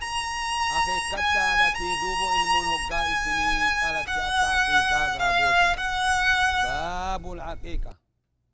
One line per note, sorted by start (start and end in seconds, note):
0.00 1.15 A#5
1.17 1.74 G#5
1.74 2.90 A#5
2.90 4.06 G#5
4.07 5.19 F#5
5.19 5.76 F5
5.77 6.92 F#5